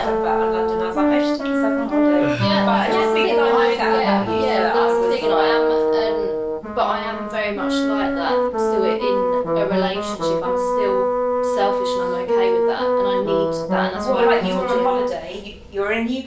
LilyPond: \new Staff \with { instrumentName = "bassoon" } { \time 4/4 \tempo 4 = 127 a2 d'4 cis'4 | d'4 g4 a4 ais4 | a8 g8 a4 ais4 dis4~ | dis2 gis2 |
cis'4. b8 a4 b4 | e8 fis8 gis8 e8 b2~ | b2 ais4 b4 | e4 fis8 gis8 ais8 fis8 b4 | }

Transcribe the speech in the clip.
post up about on London. I was like, maybe she's taking herself on a holiday. Yeah, But and just because I know I- that yeah, about you, Yeah, so that's I the was thing, and like- I am, and but I am very much like that. Still in a relationship, I'm still selfish, and I'm okay with that, and I need that, and that's Well, why like you were on holiday, you, you're in a new